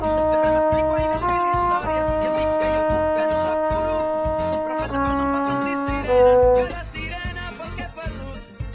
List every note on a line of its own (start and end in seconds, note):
0.00 1.21 D#4
1.21 1.81 F4
1.85 4.88 D#4
4.88 6.05 C#4
6.05 6.66 B3